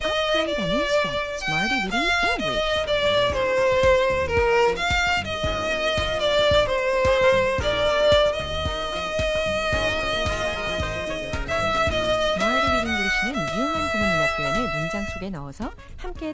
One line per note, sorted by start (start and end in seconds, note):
0.00 0.47 D#5
0.47 1.40 D5
1.40 1.88 G5
1.90 2.38 F5
2.38 2.86 D#5
2.86 3.33 D5
3.33 4.27 C5
4.27 4.75 A#4
4.76 5.24 F5
5.24 6.19 D#5
6.19 6.66 D5
6.66 7.61 C5
7.62 8.32 D5
8.32 11.42 D#5
11.47 11.90 E5
11.90 12.38 D#5
12.38 12.85 E5
12.85 13.32 F#5
13.33 15.24 E5